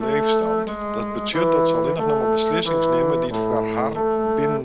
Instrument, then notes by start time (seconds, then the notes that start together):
bassoon
0.00 A3
0.66 G#3
1.32 E3
1.97 A3
2.63 E3
3.28 A2
3.94 A3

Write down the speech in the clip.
leefstand. Dat betekent dat ze alleen nog maar beslissingen nemen die het voor haar binnen